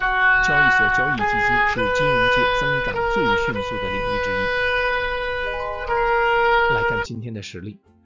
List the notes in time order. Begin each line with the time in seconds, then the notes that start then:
0.00 F#4
1.18 G#4
1.76 B4
2.94 A#4
3.54 B4
5.88 A#4